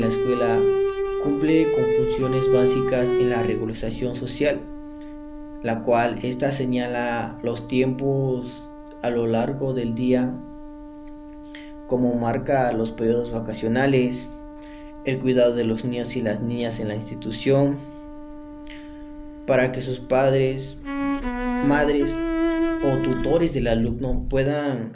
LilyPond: \new Staff \with { instrumentName = "viola" } { \time 4/4 \tempo 4 = 82 g'2 a'4 g'4 | fis'4 d'2.~ | d'1~ | d'1~ |
d'1~ | d'1~ | d'1~ | d'8 cis'8 b4 e'2 | }